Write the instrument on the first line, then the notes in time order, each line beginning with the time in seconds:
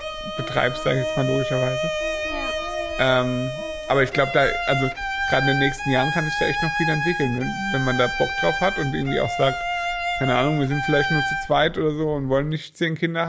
violin
0.00 D#5
4.11 F5
4.96 G5
5.77 G#5
7.40 G5
9.06 F5
10.69 G5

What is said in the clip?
betreibst, sage ich jetzt mal logischerweise. Ja. Ähm, aber ich glaube, da, also gerade in den nächsten Jahren kann sich da echt noch viel entwickeln, wenn, wenn man da Bock drauf hat und irgendwie auch sagt, keine Ahnung, wir sind vielleicht nur zu zweit oder so und wollen nicht zehn Kinder